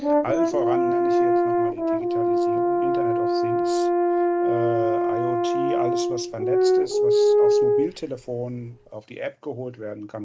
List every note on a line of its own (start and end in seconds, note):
0.00 0.25 D4
0.27 0.51 E4
0.51 1.76 F4
1.76 2.00 E4
2.00 6.37 F4
6.38 6.88 F#4
6.90 7.90 G#4